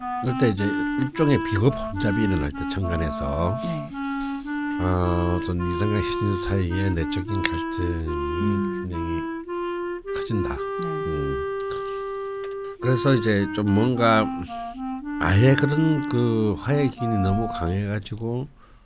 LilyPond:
\new Staff \with { instrumentName = "clarinet" } { \time 4/4 \tempo 4 = 108 b8 c'8 d'4 e'4 a8 d'8~ | d'8 cis'8 a2 cis'4 | d'4 e'4 f'2 | dis'8 d'8 e'4. f'4. |
e'4 f'4 g'8 f'8 g'4~ | g'2. f'4 | dis'8 d'8 c'4 ais8 c'8 d'4~ | d'2 c'8 ais4. | }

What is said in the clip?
그럴 때 이제 일종의 비겁 혼잡이 일어날 때 천간에서 네. 어, 어떤 이상과 현실 사이의 내적인 갈등이 음. 굉장히 커진다. 네. 음. 그래서 이제 좀 뭔가 아예 그런 그 화의 기운이 너무 강해가지고